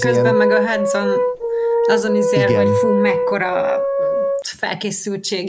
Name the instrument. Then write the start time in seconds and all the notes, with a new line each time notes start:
horn
0.00 B4
0.70 C#5
1.01 B4
1.39 A#4
2.04 B4
3.41 C#5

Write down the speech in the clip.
közben ilyen... meg a Hudson azon izél, hogy fú, mekkora felkészültség,